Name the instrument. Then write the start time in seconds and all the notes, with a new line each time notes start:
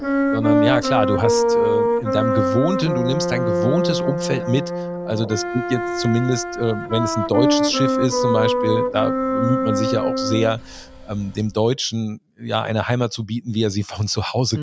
bassoon
0.00 C#4
0.41 D4
0.81 C4
1.20 A#3
2.03 C4
2.84 F3
5.28 F4
6.89 E4
7.31 D4
7.71 C4
8.09 B3
8.92 C4